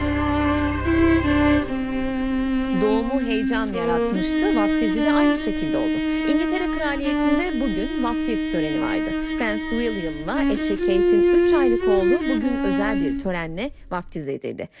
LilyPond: \new Staff \with { instrumentName = "viola" } { \time 4/4 \tempo 4 = 145 d'2 e'4 d'4 | c'1~ | c'4 ais4 dis'2 | d'4 dis'2.~ |
dis'4 d'4 dis'2~ | dis'1~ | dis'4 cis'8 dis'8 f'2~ | f'8 fis'8 f'8 dis'8 cis'2 | }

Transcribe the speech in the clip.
Doğumu heyecan yaratmıştı. Vaftizi de aynı şekilde oldu. İngiltere Kraliyeti'nde bugün vaftiz töreni vardı. Prens William'la eşi Kate'in 3 aylık oğlu bugün özel bir törenle vaftiz edildi.